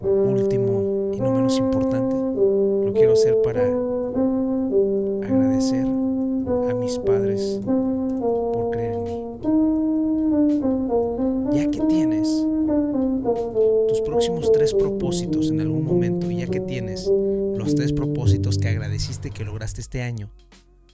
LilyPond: \new Staff \with { instrumentName = "tuba" } { \time 4/4 \tempo 4 = 102 g2 c'2 | g4 a4 b4 c'4 | g4 c'2 b4 | g4 c'4 ais2 |
dis'4. d'8 c'8 ais8 c'8 d'8 | dis'4. d'8 c'8 ais8 a4 | ais8 a8 g8 f8 dis4 f4 | fis4 g4 d4 g,4 | }